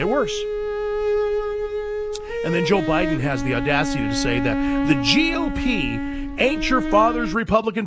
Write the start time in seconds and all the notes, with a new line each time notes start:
0.00 G#4
2.29 A#4
2.73 D#4
3.21 C#4
6.45 D#4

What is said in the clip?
get worse. And then Joe Biden has the audacity to say that the GOP ain't your father's Republican